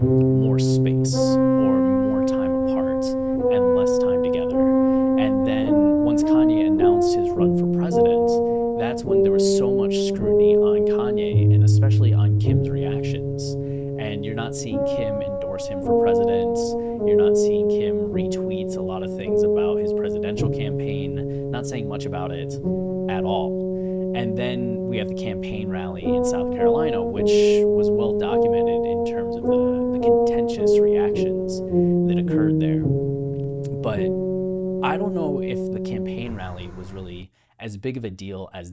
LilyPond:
\new Staff \with { instrumentName = "tuba" } { \time 4/4 \tempo 4 = 53 c4 c'2 b4 | c'4 d'8 dis'8 f'8 f8 ais4 | g4 gis4 gis,4 cis4~ | cis4 cis'4 ais4 gis4 |
fis4 gis4 cis2 | fis2. b8 ais8 | gis4 ais4 b8 ais8 gis8 fis8 | f8 dis8 cis4 fis2 | }